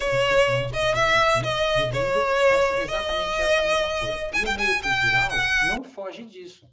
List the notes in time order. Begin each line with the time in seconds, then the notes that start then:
0.00 C#5
0.73 D#5
0.94 E5
1.43 D#5
1.93 C#5
2.88 D#5
4.33 G#5
4.45 G5
4.57 G#5
4.82 G5
5.29 F#5